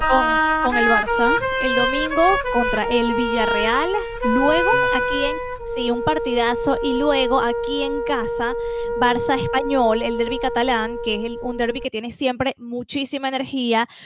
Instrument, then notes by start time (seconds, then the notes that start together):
oboe
0.00 D#4
0.70 G#4
1.06 A#4
1.40 C5
2.09 C#5
2.44 B4
2.81 A#4
4.20 B4
5.58 A#4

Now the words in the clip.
No, con, con el Barça. El domingo okay. contra el Villarreal. Luego, aquí en Sí, un partidazo. Y luego aquí en casa, Barça Español, el derby catalán, que es el, un derby que tiene siempre muchísima energía,